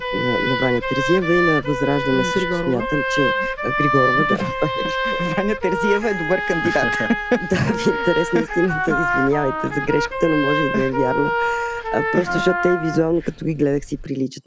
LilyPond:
\new Staff \with { instrumentName = "oboe" } { \time 4/4 \tempo 4 = 147 b'2 c''4 d''4 | b'2~ b'8. c''4~ c''16~ | c''8. d''2 c''4~ c''16~ | c''4.~ c''16 ais'4 gis'4~ gis'16~ |
gis'2~ gis'8. ais'4~ ais'16~ | ais'8. gis'8 fis'8 f'4 dis'4 gis'16~ | gis'16 ais'8 c''2 ais'4~ ais'16~ | ais'4 a'4 f'2 | }